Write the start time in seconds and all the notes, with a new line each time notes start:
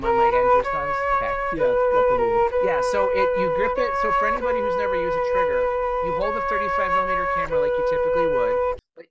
0.03 A#4
0.30 B4
0.63 C#5
1.57 B4
2.17 A#4
2.50 B4
3.75 C#5
4.40 B4
6.21 C#5
7.49 B4